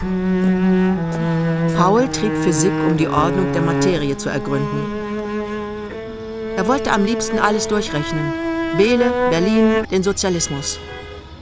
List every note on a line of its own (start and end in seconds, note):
0.01 0.96 F#3
0.96 1.94 E3
1.99 2.97 D#3
2.97 3.93 C#3
3.93 5.90 G#3
5.92 7.86 A3
7.86 8.84 E4
8.85 9.34 B3
9.34 9.84 A3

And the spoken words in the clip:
Paul trieb Physik, um die Ordnung der Materie zu ergründen. Er wollte am liebsten alles durchrechnen. Bele, Berlin, den Sozialismus.